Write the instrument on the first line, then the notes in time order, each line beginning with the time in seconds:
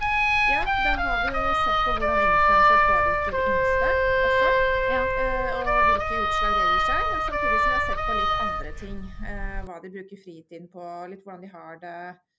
oboe
0.00 G#5
0.65 G5
0.97 F5
1.33 D#5
2.00 D5
3.32 C5
5.65 D5
5.98 D#5
7.31 D5
7.96 D#5